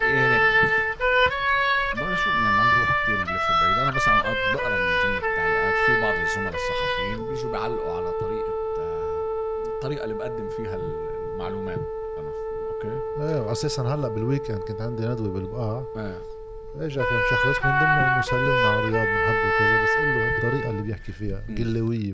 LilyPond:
\new Staff \with { instrumentName = "oboe" } { \time 4/4 \tempo 4 = 92 a'4. b'8 cis''4 d''4~ | d''4 e''4 d''8 c''8 b'4 | a'2 b'4 a'4~ | a'1~ |
a'1~ | a'1~ | a'2 b'4 fis'4 | b'4 a'2. | }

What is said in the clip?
إيه هيك. بلا شو يعني ما نروح كتير ونلف بعيد. أنا مثلا أوقات بقرأ من جملة التعليقات في بعض الزملاء الصحفيين بيجوا بيعلقوا على طريقة آه الطريقة اللي بقدم فيها ال- المعلومات. أنا أوكي؟ إيه أساسا هلأ بال weekend كنت عندي ندوة بالبقاع آه. اجى كم شخص من ضمنه إنه سلمنا على رياض بنحبه وكذا بس قل له هالطريقة اللي بيحكي فيها قلويه